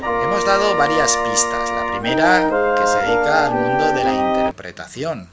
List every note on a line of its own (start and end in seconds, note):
0.00 2.05 A#3
0.00 2.04 F4
0.00 2.01 D5
0.00 2.00 A#5
2.01 3.03 D#4
2.01 2.49 D#4
2.01 2.50 A#4
2.01 2.51 G5
2.49 2.99 G#3
2.49 3.00 C5
2.49 3.51 F5
3.00 3.52 A#3
3.00 4.03 D4
3.00 3.25 A#4
3.27 3.51 G#4
3.51 4.02 B3
3.51 4.51 G4
3.51 4.02 G5
4.02 4.51 C4
4.02 4.51 D#4
4.02 4.51 D#5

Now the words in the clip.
Hemos dado varias pistas. La primera que se dedica al mundo de la interpretación.